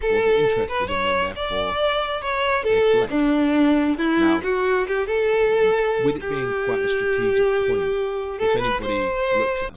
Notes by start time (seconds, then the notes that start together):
0.01 A4
0.68 B4
0.87 C#5
1.35 D5
2.21 C#5
2.63 A4
3.10 D4
3.97 E4
4.43 F#4
4.87 G4
5.06 A4
6.20 G4
8.38 A4
8.58 B4
8.82 C5